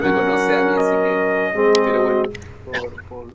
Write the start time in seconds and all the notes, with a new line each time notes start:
0.00 F#3 C#4 A#4 F#5
0.76 D#5
1.53 G#3 C4 G#4
1.94 F#4